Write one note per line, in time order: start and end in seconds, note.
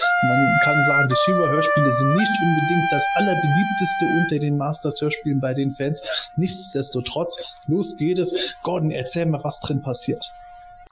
0.00 1.09 F5
1.10 2.17 D5
2.17 4.34 G5
4.34 10.87 F5